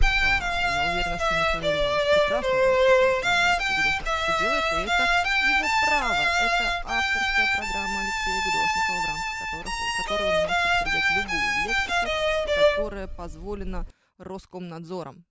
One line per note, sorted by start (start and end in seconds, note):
0.01 0.40 G5
0.40 1.19 F5
1.19 1.59 E5
1.62 2.42 D5
2.42 3.22 C5
3.22 3.59 F5
3.59 3.99 G5
4.05 4.86 E5
4.86 5.24 F5
5.24 5.62 G5
5.62 6.01 A5
6.01 6.82 F5
6.88 7.61 G5
7.61 9.62 A5
9.66 10.06 A#5
10.07 10.47 D#5
10.48 10.85 F5
10.85 11.25 G5
11.28 11.67 G#5
11.67 11.87 G5
11.88 12.05 F5
12.05 12.45 D#5
12.47 12.87 D5